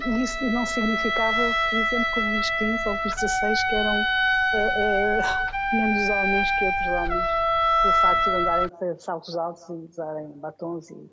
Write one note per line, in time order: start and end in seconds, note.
0.00 3.16 E5
3.16 5.52 F#5
5.52 7.09 G5
7.09 8.67 E5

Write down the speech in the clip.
isso não significava, por exemplo, que o Luís XV ou Luís XVI, que eram uh, menos homens que outros homens, pelo facto de andarem de saltos altos e usarem batons e